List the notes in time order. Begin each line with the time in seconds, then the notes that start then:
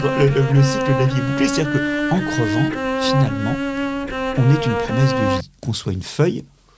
0.00 C4
0.28 A#3
0.55 C4
1.09 C#4
1.63 D4
2.18 D#4
2.73 C4
3.26 C#4
4.10 C4
4.35 A#3
4.88 C4